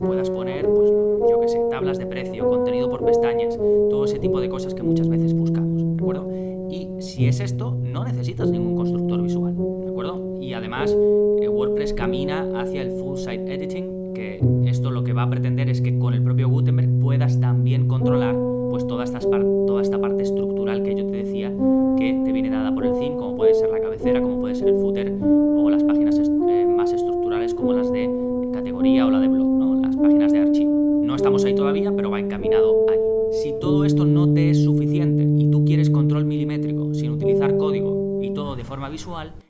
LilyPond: \new Staff \with { instrumentName = "tuba" } { \time 4/4 \tempo 4 = 50 fis8 gis8 ais8 fis8 b8 ais8 gis8 fis8 | e4 fis4 b,4 f4 | fis4 gis4 fis2 | b,2. b4 |
g2 c'4 b8 a8 | b8 g8 d'4 f'4 b4 | c'4 d'4 g4 a4 | d2. g4 | }